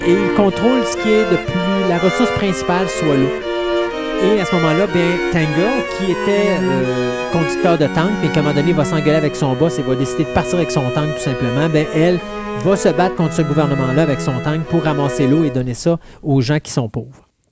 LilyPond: <<
  \new Staff \with { instrumentName = "violin" } { \time 4/4 \tempo 4 = 123 ais'4 d''4 f''4 d''4 | f''4 dis''2 d''4 | dis''4 f''4 fis''4 gis''4 | ais''2 gis''2 |
fis''2 e''4 dis''4~ | dis''1~ | dis''2. e''4~ | e''2 dis''2 | }
  \new Staff \with { instrumentName = "violin" } { \time 4/4 f'4 ais'4 c''4 ais'4 | d''4 c''2 ais'4~ | ais'8 a'8 d''4 ais'4 cis''4~ | cis''8 b'8 cis''8 ais'8 dis''4 cis''8 gis'8 |
ais'2. b'4~ | b'1~ | b'1~ | b'1 | }
  \new Staff \with { instrumentName = "viola" } { \time 4/4 d'4 f'2~ f'8 g'8 | gis'4 g'4 fis'4 f'4 | dis'4 ais'4 fis'8 f'8 dis'8. f'16 | fis'2. f'4 |
cis'2 fis'2~ | fis'1~ | fis'4 gis'4 a'8 fis'8 gis'4~ | gis'2 fis'2 | }
  \new Staff \with { instrumentName = "cello" } { \time 4/4 ais,4 ais4 a4 ais4 | b4 c'8 ais8 a4 ais4 | c'4 ais4 dis'8 cis'8 b4 | ais8 gis8 fis4 b4 cis'4 |
fis2. b,4~ | b,2. b4 | a4 gis4 b4 e4~ | e2 b2 | }
>>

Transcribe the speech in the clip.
Et il contrôle ce qui est de plus... La ressource principale, soit l'eau. Et à ce moment-là, bien, Tangle, qui était euh, conducteur de tank, puis qu'à un moment donné va s'engueuler avec son boss et va décider de partir avec son tank tout simplement, bien, elle va se battre contre ce gouvernement-là avec son tank pour ramasser l'eau et donner ça aux gens qui sont pauvres.